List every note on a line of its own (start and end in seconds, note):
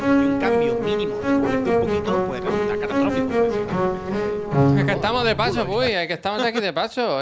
0.00 0.41 C#4
0.41 0.81 A#3
0.81 1.22 G#3
1.22 1.43 C#4
1.46 1.65 C4
1.65 1.85 A#3
1.86 2.05 G#3
2.05 2.46 F#3
2.49 2.90 G#3
2.90 3.09 C#4
3.09 3.29 C4
3.30 3.49 A#3
3.49 3.70 G#3
3.71 4.12 F#3
4.12 4.52 G#3
4.52 4.93 C#3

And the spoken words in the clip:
Y un cambio mínimo de moverte un poquito puede resultar catastrófico. Puede ser que de repente. Es que estamos de paso, uy, es que estamos aquí de paso.